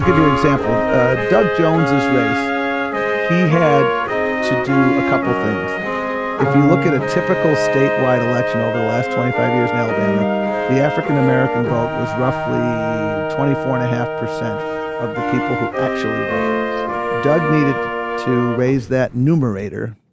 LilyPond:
<<
  \new Staff \with { instrumentName = "trumpet" } { \time 4/4 \tempo 4 = 103 cis''4 dis''2 f''4~ | f''4 dis''4 cis''4 dis''4 | f''4 dis''2 f''4 | dis''2. f''4~ |
f''4 dis''8 f''2~ f''8 | g''1~ | g''2 f''4 dis''4~ | dis''4 d''2. | }
  \new Staff \with { instrumentName = "clarinet" } { \time 4/4 gis'4. ais'8 c''4 cis''4~ | cis''4 c''4 ais'4 gis'8 fis'8 | f'4 ais'4 gis'4. ais'8 | c''1 |
ais'2 c''4 ais'4~ | ais'1~ | ais'2. c''4~ | c''4 ais'2. | }
  \new Staff \with { instrumentName = "trombone" } { \time 4/4 f'4 dis'4 gis'2~ | gis'2 f'4 dis'4 | cis'2 c'4 cis'4 | dis'2.~ dis'8 c'8 |
d'4 dis'2 d'4 | dis'1~ | dis'2 f'4 g'4 | f'1 | }
  \new Staff \with { instrumentName = "double bass" } { \time 4/4 cis'4 c'4 gis4 cis'4~ | cis'4 gis4 ais4 c'4 | cis'4 fis4 gis4 cis4 | gis1~ |
gis4 g4 gis4 ais4 | dis1~ | dis4 dis'4 d'4 c'4 | a4 ais2. | }
>>